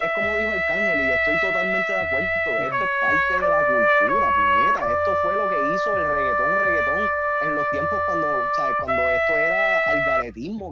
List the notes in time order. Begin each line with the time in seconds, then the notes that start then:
0.00 E5
2.71 C#5
3.41 D5
4.08 C#5
4.80 D5
8.87 E5